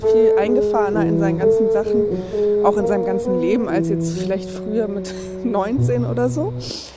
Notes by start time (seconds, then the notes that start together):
0.01 A3
0.44 G#3
0.93 E3
1.40 A3
1.83 G#3
2.09 F#3
2.31 G#3
2.78 A#3
3.23 B3
3.68 E3
4.13 F#3
5.76 B2